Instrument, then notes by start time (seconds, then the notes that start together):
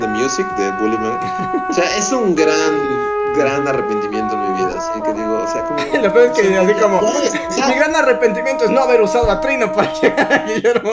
trombone
0.00 F#4
2.36 G#4
4.12 F#4
4.72 E4
5.00 D#4
5.16 E4
5.88 D#4
6.45 E4
7.67 D#4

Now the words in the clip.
the music de Bully Man. O sea, es un gran, gran arrepentimiento en mi vida. Así que digo, o sea, como. Lo peor es que así como. mi gran arrepentimiento es no haber usado a Trino para llegar a Guillermo